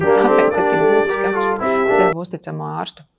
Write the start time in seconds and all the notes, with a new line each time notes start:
0.00 G3 A#3 D4 G4
0.25 A3 C4
0.50 A#3 D4 G4 D5
0.78 A3
1.04 G3 G4 A#4
1.32 F4 A4
1.59 C4 E4 G4 E5
1.87 A#3 D4